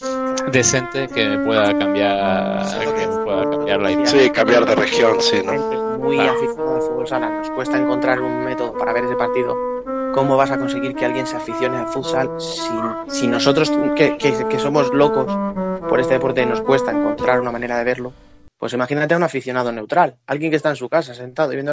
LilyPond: \new Staff \with { instrumentName = "bassoon" } { \time 4/4 \tempo 4 = 110 c'4 f'4 cis'4 d'4 | g4 a4 d4 d'4 | c'4 ais4 a4 ais4 | dis4 dis'4 d'4 dis'4 |
b2 c'4 cis'4 | dis'4 e'4 e4 e'4 | cis'4 d'4 a4 b8 a8 | g8 fis8 e4 a8 b8 d'8 b8 | }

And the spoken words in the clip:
decente que me pueda cambiar, es que que me pueda cambiar la decíamos. Sí, cambiar de región, sí, ¿no? gente muy Claro. aficionada al fútbol sala nos cuesta encontrar un método para ver ese partido. ¿Cómo vas a conseguir que alguien se aficione al futsal si, si nosotros, que, que- que somos locos por este deporte, nos cuesta encontrar una manera de verlo? Pues imagínate a un aficionado neutral, alguien que está en su casa sentado y viendo